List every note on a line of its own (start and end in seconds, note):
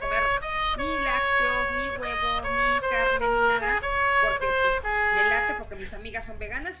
0.00 0.40 C#5
0.41 0.77 D#5
0.77 1.98 C#5
2.02 2.42 D#5
2.43 2.81 C#5
2.81 3.20 C5
3.20 3.60 A#4
3.60 3.81 G#4
3.82 4.40 C#5
4.40 4.80 C5
4.83 5.64 G#4